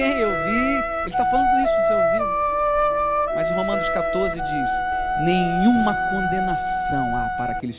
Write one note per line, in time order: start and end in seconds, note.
0.00 1.09 E5
1.11 1.64 F#5
1.64 2.18 E5
2.18 3.26 D5
3.26 4.35 E5
4.36 7.60 F#5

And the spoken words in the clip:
hein? Eu vi. Ele está falando isso no seu ouvido. Mas Romanos 14 diz: Nenhuma condenação há para aqueles